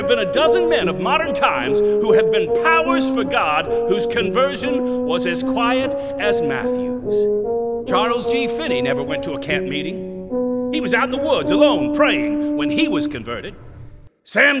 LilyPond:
\new Staff \with { instrumentName = "tuba" } { \time 4/4 \tempo 4 = 147 cis'4 ais4 fis4 cis'4 | gis4 a4 ais4 c'4 | cis'4 ais4~ ais16 fis4 b8.~ | b4~ b16 c'4 cis'4 ais8.~ |
ais16 b4 gis4 ais4 b8.~ | b16 ais4 b4 cis'4 fis8.~ | fis4~ fis16 b2 cis'8. | d'1 | }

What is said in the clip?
have been a dozen men of modern times who have been powers for God whose conversion was as quiet as Matthew's. Charles G. Finney never went to a camp meeting. He was out in the woods alone praying when he was converted. Sam